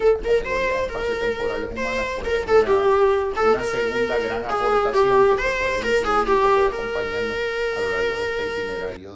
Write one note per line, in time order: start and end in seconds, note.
0.00 0.21 A4
0.24 0.45 A#4
0.45 0.89 C5
0.89 1.76 A#4
1.76 2.21 C5
2.24 2.46 A#4
2.47 2.65 A4
2.65 3.33 G4
3.36 3.58 A4
3.58 4.47 A#4
4.49 4.93 G#4
4.93 5.38 G4
5.38 5.82 C5
5.83 6.04 A#4
6.04 6.26 G#4
6.26 6.71 G4
6.72 8.96 A#4